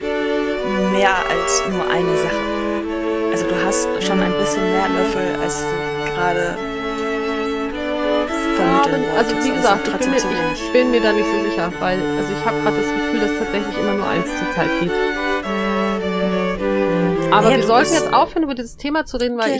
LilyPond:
<<
  \new Staff \with { instrumentName = "violin" } { \time 4/4 \tempo 4 = 105 d''2 e''4 d''4~ | d''4 cis''2 d''4 | e''4 fis''2~ fis''8 e''8~ | e''4. d''4 e''4 fis''8~ |
fis''4. gis''4 a''4.~ | a''8 fis''2.~ fis''8~ | fis''4 g''4 fis''4 e''4 | d''8 cis''8 b'4 c''4 d''4 | }
  \new Staff \with { instrumentName = "violin" } { \time 4/4 a'4 b'4 cis''4 b'4~ | b'4 a'2.~ | a'1~ | a'2 gis'8 a'4.~ |
a'4. b'4 cis''4.~ | cis''8 a'2.~ a'8 | d''8 cis''8 b'4 a'8 b'8 cis''4 | d''4 g'2 fis'4 | }
  \new Staff \with { instrumentName = "viola" } { \time 4/4 fis'2 g'4 fis'4 | e'2. d'4~ | d'8 cis'8 d'2~ d'8 cis'8~ | cis'4. d'4 e'4 d'8~ |
d'2~ d'8 e'4.~ | e'8 d'2.~ d'8~ | d'8 cis'8 d'8 e'8 fis'8 g'8 a'4~ | a'4 d'4 e'8 g8 a4 | }
  \new Staff \with { instrumentName = "cello" } { \time 4/4 d'4 b4 ais4 b8 a8 | gis4 a4 b4 fis8 d8 | a4 d2~ d8 a8~ | a4. b4 cis'4 d'8~ |
d'4 cis'8 b4 a4.~ | a8 d2 d'4 cis'8 | b8 a8 b8 cis'8 d'4 g4 | fis4 g8 f8 e4 d4 | }
>>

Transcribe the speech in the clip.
mehr als nur eine Sache. Also du hast schon ein bisschen mehr Löffel, als du gerade vermitteln wolltest. also wie gesagt, ich bin, mir, ich bin mir da nicht so sicher, weil also ich habe gerade das Gefühl, dass tatsächlich immer nur eins zur Zeit geht. Aber Naja, wir sollten jetzt aufhören, über dieses Thema zu reden, weil Okay.